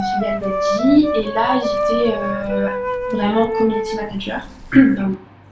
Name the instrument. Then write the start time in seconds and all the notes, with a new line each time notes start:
flute
0.00 F#5
0.19 E5
0.41 D5
0.78 E5
1.01 D5
1.23 C#5
1.62 D5
2.03 C#5
2.48 B4
3.30 A4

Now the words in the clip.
filiale d'Engie. Et là, j'étais euh, vraiment community manager.